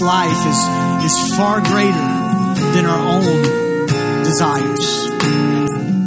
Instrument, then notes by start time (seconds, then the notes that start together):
trombone
0.00 F4
1.29 F#4
2.60 G#4
3.23 A#4
3.89 G#4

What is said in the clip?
life is, is far greater than our own desires.